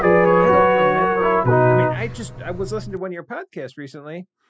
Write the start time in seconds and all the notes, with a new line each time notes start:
0.00 F3 G#4 B4 D5
0.25 C#5
0.47 F#3 F#4
0.98 A#4
1.22 E4
1.44 B2 D#4 F#4 B4